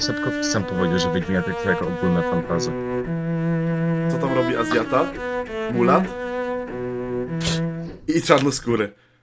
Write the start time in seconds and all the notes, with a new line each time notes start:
0.00 D4
0.60 B3
1.23 A#3
1.83 B3
2.44 B2
3.06 E3
4.26 E4
4.53 D#4
4.84 C#4
5.16 B3
5.47 A3
5.74 F#3
6.06 B3
6.70 B2
7.27 E3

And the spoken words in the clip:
Sapkowski sam powiedział, że Wiedźmina to jako ogólna fantazja. Co tam robi Azjata? Mulat? I czarnoskóry.